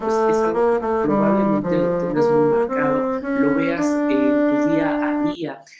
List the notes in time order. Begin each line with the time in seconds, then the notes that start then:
0.00 A3
0.53 A#3
0.81 A3
1.07 G3
1.62 F3
2.14 A#3
2.68 C4
3.21 C#4
3.75 D4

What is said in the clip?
pues es algo que probablemente lo tengas muy marcado, lo veas en tu día a día